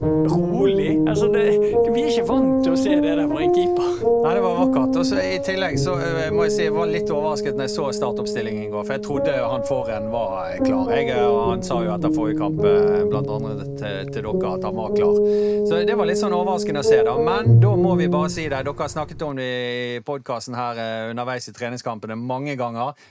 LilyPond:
\new Staff \with { instrumentName = "tuba" } { \time 4/4 \tempo 4 = 105 dis8 f8 g8 dis8 gis4 ais4 | c'4 d'8. dis'16 f'4 ais4 | c'4 cis'4 cis4 gis4~ | gis1 |
cis'2~ cis'8 c'8 ais8 gis8 | fis8 f8 dis4 gis4 cis4~ | cis4 fis4 gis2~ | gis4. a8 ais8 ais,8 f4 | }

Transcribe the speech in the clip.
rolig. Altså det, vi er ikke vant til å se det der for en keeper. Nei, det var vakkert. Og så I tillegg så eh, må jeg si jeg var litt overrasket når jeg så startoppstillingen i går. For jeg trodde han foran var klar. Jeg, og han sa jo etter forrige kamp, eh, blant andre til, til dere, at han var klar. Så det var litt sånn overraskende å se, da. Men da må vi bare si det. Dere har snakket om det i podkasten her eh, underveis i treningskampene mange ganger.